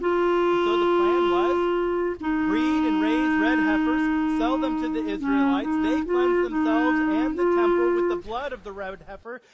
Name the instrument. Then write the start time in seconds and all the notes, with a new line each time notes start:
clarinet
0.00 F4
2.20 D#4
5.19 C#4
5.61 D#4
6.05 F4
6.48 D#4
7.34 F4